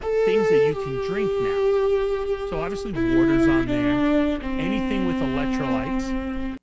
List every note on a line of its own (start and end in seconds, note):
0.02 0.72 A4
0.72 2.92 G4
2.95 3.67 E4
3.67 4.40 D4
4.41 6.58 C4